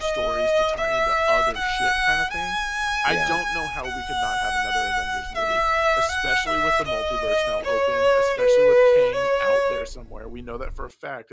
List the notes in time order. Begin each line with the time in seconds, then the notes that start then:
0.00 D#5
0.77 E5
1.55 F#5
2.30 G#5
3.84 F#5
5.34 E5
6.09 F#5
6.46 E5
6.85 D#5
7.64 C#5
8.38 B4
9.12 C#5